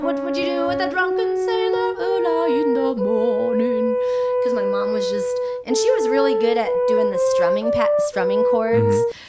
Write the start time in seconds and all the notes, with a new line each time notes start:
0.00 C#4
0.98 F#4
1.97 A#4
2.97 B4
5.67 A4
6.63 B4
7.12 C5
7.62 D5
8.13 B4
8.62 A#4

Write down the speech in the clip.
What would you do with the drunken sailor early in the morning?" Cuz my mom was just and she was really good at doing the strumming pa- strumming chords.